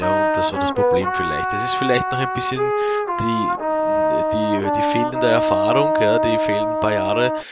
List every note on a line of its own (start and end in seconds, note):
0.01 0.52 D#4
0.53 0.75 C#4
0.75 1.00 B3
1.03 2.56 F#4
2.56 3.07 G#4
3.07 3.58 F4
3.59 4.61 D#4
4.62 5.13 D4
5.13 7.43 D#4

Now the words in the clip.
Ja, und das war das Problem vielleicht. Das ist vielleicht noch ein bisschen die, die, die fehlende Erfahrung, ja, die fehlenden paar Jahre,